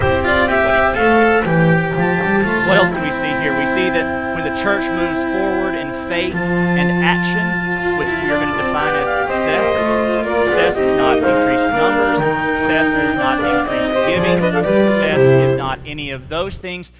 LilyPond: <<
  \new Staff \with { instrumentName = "clarinet" } { \time 4/4 \tempo 4 = 123 c''8 d''8 e''4 f''4 g''4 | a''2 g''2~ | g''1~ | g''4 a''2.~ |
a''2 g''8 f''8 dis''4~ | dis''4 d''4 dis''4 f''4~ | f''4 g''2~ g''8 f''8 | dis''4 d''8 dis''16 f''16 d''4 c''4 | }
  \new Staff \with { instrumentName = "saxophone" } { \time 4/4 g'4 c''2.~ | c''1~ | c''1~ | c''1~ |
c''4 d''2 c''4~ | c''4 ais'8 gis'8 g'4 c''4 | ais'2. d''4~ | d''8 c''4 b'16 a'16 b'4 g'4 | }
  \new Staff \with { instrumentName = "cello" } { \time 4/4 e'8 f'8 g'4 a'4 g'4~ | g'4 f'4 e'2~ | e'1~ | e'4 f'2.~ |
f'2 g'2 | f'2 dis'2 | d'4 dis'2 d'4 | dis'8 g'8 gis'8 d'8 g'8 f'8 e'4 | }
  \new Staff \with { instrumentName = "double bass" } { \time 4/4 c'2 a4 e4 | f8 g8 a8 f8 c'2~ | c'1~ | c'4 f2. |
f'8 e'8 d'8 c'8 b4 c'8 ais8 | a4 ais8 b8 c'8 ais8 gis4 | ais4 dis4 dis'8 d'8 c'8 b8 | c'4 f4 g4 c4 | }
>>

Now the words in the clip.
do what he can with you. What else do we see here? We see that when the church moves forward in faith and action, which we are going to define as success, Success is not increased numbers. Success is not increased giving. Success is not any of those things.